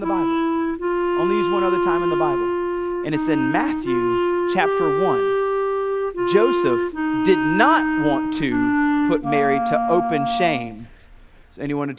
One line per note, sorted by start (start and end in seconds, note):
0.00 0.77 E4
0.78 3.08 F4
3.08 3.83 D#4
3.83 4.59 F4
4.59 6.13 G4
6.14 6.91 F4
6.92 8.46 D#4
8.47 9.21 D4
9.21 10.74 A#3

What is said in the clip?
the Bible. Only used one other time in the Bible. And it's in Matthew chapter 1. Joseph did not want to put Mary to open shame, and he wanted